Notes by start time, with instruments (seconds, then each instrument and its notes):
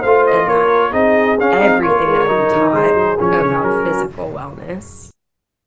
0.00 tuba A3, trombone F4, horn C5, trumpet F5
0.26 trumpet D#5
0.47 tuba A#3, horn A#4, trumpet C#5
0.90 tuba C4, trombone D#4, horn G#4, trumpet D#5
1.38 tuba C#4, trombone C#4, trumpet F5
1.58 tuba C4, trombone D#4
1.81 tuba A#3, trombone F4, horn A#4, trumpet C#5
2.05 tuba G#3
2.27 tuba F#3, trombone D#4
2.52 tuba D#3
2.71 tuba G#3, horn G#4, trumpet C5
2.94 tuba F#3
3.19 tuba F3, trombone C#4, trumpet C#5
3.41 tuba C#3
3.62 tuba F#3, trumpet A#4
3.88 horn F#4